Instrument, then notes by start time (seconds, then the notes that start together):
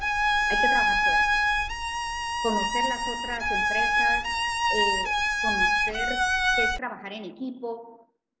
violin
0.00 G#5
1.69 A#5
3.40 G#5
4.24 A#5
5.05 G#5
5.93 F#5